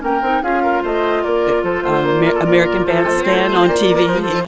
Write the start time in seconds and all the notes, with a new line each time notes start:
0.00 A#3 C#4 A#4 G5
0.21 C4 D#4
0.42 C#4 F4 G#4 F5
0.62 A#4
0.82 A3 C5 D#5
1.22 A#3 A#4 D5
1.63 F3 A4 C5
1.82 A3 C5
2.03 A#3 D5
2.25 A#4
2.34 A4
2.44 A#2 A#4
2.85 F3 A4 C5
3.24 A3 C5
3.67 A#3 D5
3.88 A#4
4.05 F3 C5
4.22 A4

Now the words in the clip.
of the program again? Uh, Uh, Amer- American Bandstand American on TV. with, with, yeah.